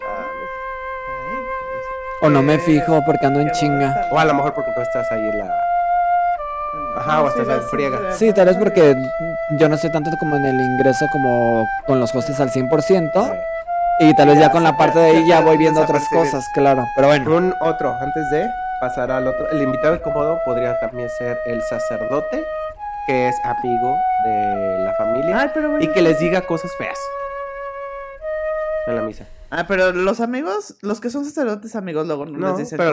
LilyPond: \new Staff \with { instrumentName = "flute" } { \time 4/4 \tempo 4 = 66 c''2. f''4~ | f''4 e''4 f''4 d''4~ | d''4 e''2 g''4~ | g''4 e''2 f''8 g''8 |
a''2 gis''4 fis''4~ | fis''4 dis''4 e''4 dis''4~ | dis''4 gis''4 fis''4 e''4 | dis''4 cis''2 dis''4 | }